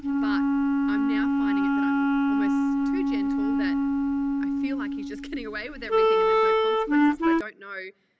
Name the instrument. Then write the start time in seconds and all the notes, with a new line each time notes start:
clarinet
0.00 C#4
5.88 A4
6.87 D4
7.19 E4